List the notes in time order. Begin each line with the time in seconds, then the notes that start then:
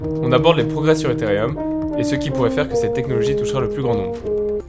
0.00 D#3
1.56 D#4
1.91 D4
2.29 C4
2.70 A#3
3.07 G#3
3.83 A#3
4.23 G#3